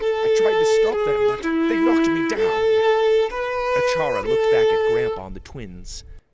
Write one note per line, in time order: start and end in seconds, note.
0.00 0.92 A4
0.92 1.39 G#4
1.42 2.36 E4
2.36 3.29 A4
3.30 4.24 B4
4.25 5.19 A4